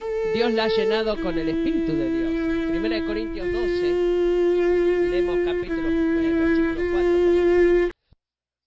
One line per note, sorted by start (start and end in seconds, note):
0.00 1.13 A4
1.15 3.41 E4
3.41 5.67 F4
5.68 6.77 E4
6.77 7.90 F4